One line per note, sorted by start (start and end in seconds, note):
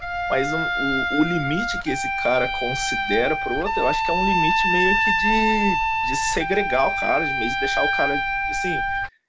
0.00 1.82 F5
1.86 3.65 G5
3.65 6.38 A5
6.39 9.09 G5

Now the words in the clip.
Mas um- o, o limite que esse cara considera pro outro, eu acho que é um limite meio que de, de segregar o cara, de meio de deixar o cara, assim,